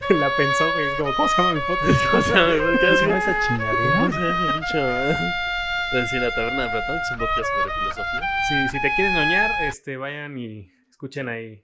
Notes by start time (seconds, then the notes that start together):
0.01 C#5
1.04 D#5
1.54 C#5
2.58 C5
3.08 G#4
3.58 C#5
4.10 D#5
4.61 F5
7.18 D#5
7.41 C#5
7.67 D#5
7.96 F5
8.21 G5
8.73 G#5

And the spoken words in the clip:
La pensó, güey. Es como, ¿cómo se llama mi podcast? ¿Cómo se llama mi ¿cómo podcast? se llama esa chingadera? ¿Cómo se llama ese bicho? Es decir, La Taberna de Platón, que es un podcast sobre filosofía. si, si te quieres noñar, este, vayan y escuchen ahí.